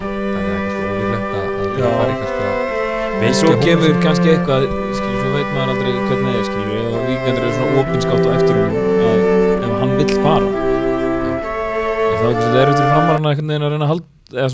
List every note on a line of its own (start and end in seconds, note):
0.00 1.77 G3
0.00 2.68 G4
0.00 1.80 B4
0.00 1.79 D5
1.78 2.22 C4
1.78 4.47 C5
1.78 3.59 E5
2.23 2.68 B3
2.68 3.12 A3
2.68 4.47 A4
3.12 3.57 G3
3.58 4.47 F3
3.58 6.91 D5
4.47 6.95 G3
4.47 7.83 G4
4.47 6.93 B4
6.91 7.83 C5
6.91 8.70 E5
6.98 7.38 C3
7.38 7.83 D3
7.83 8.74 E3
7.83 9.62 C4
7.83 8.69 G4
8.69 9.63 F#3
8.69 9.59 A4
8.69 10.50 D5
9.60 10.52 G3
9.60 10.52 B3
9.60 11.39 G4
10.50 11.41 C3
10.50 11.42 E4
10.50 12.29 E5
11.41 12.31 A3
11.41 13.18 A4
11.41 12.33 C#5
12.30 13.18 D4
12.30 13.18 D5
12.30 13.18 F5